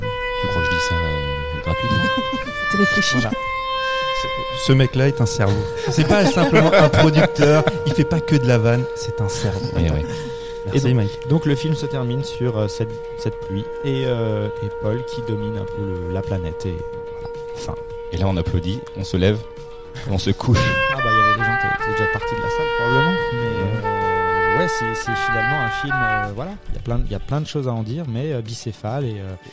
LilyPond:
\new Staff \with { instrumentName = "oboe" } { \time 4/4 \tempo 4 = 73 b'2 c''4 d''4 | c''2 ais'2~ | ais'1~ | ais'1~ |
ais'1~ | ais'1~ | ais'4 c''8 d''8 g'8 a'8 ais'4~ | ais'4 a'4. g'4 fis'8 | }